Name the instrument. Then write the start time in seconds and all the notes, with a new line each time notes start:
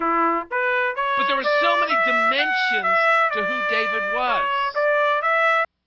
trumpet
0.00 E4
0.50 B4
0.95 C#5
1.43 D5
1.89 E5
2.37 F#5
2.82 E5
3.30 D5
4.26 C#5
4.74 D5
5.22 E5